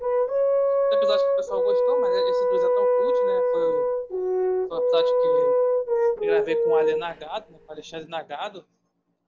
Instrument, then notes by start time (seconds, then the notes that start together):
horn
0.00 B4
0.28 C#5
1.47 B4
4.10 F#4
4.71 B4
5.87 A#4
6.17 G#4
6.46 A#4